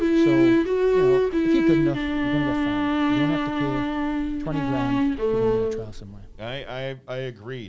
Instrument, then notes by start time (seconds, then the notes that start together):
viola
0.00 E4
0.65 F#4
1.32 E4
1.93 D4
4.51 C#4
5.18 A3